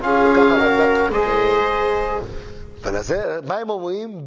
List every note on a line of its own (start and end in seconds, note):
0.00 1.10 C#4
0.00 0.55 F4
0.00 0.57 G#4
0.00 1.11 F5
0.56 1.10 F#4
0.56 1.11 A#4
1.10 2.19 G#3
1.10 2.22 G#4
1.10 2.20 C5
1.10 2.21 D#5